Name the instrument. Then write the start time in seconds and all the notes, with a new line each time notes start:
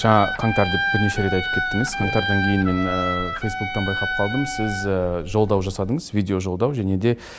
oboe
0.00 F#5
0.40 G5
1.15 F#5
1.91 G5
2.65 E5
3.41 F#5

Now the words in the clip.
Жаңа қаңтар деп бірнеше рет айтып кеттіңіз. Қаңтардан кейін мен ә, фейсбуктан байқап қалдым. Сіз ә, жолдау жасадыңыз видео жолдау және де